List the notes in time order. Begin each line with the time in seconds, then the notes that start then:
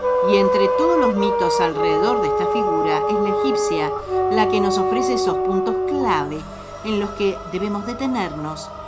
0.00 B4
1.14 A#4
1.70 G#4
4.03 F#4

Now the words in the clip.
y entre todos los mitos alrededor de esta figura, es la egipcia la que nos ofrece esos puntos clave en los que debemos detenernos